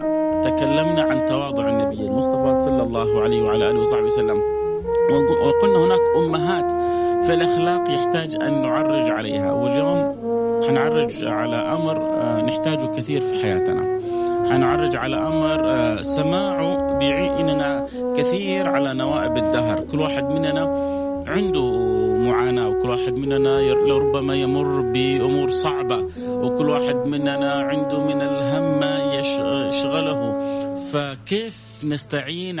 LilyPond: \new Staff \with { instrumentName = "horn" } { \time 4/4 \tempo 4 = 62 dis'4. cis'8 c'4 gis'4~ | gis'4 ais'4. f'4.~ | f'8 dis'4 cis'4 ais4 dis'8~ | dis'4. fis'4 f'4 dis'8~ |
dis'8 cis'2 b8 cis'8 dis'8~ | dis'8 cis'4. fis'2 | gis'4 fis'2 b4 | cis'1 | }